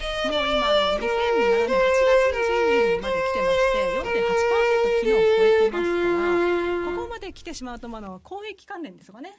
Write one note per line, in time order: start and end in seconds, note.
0.00 0.31 D#5
0.31 0.98 D5
1.00 1.67 A#4
1.67 2.32 C5
2.32 2.99 A#4
3.02 4.03 C5
4.03 5.04 A#4
5.04 5.72 A4
5.72 7.07 F4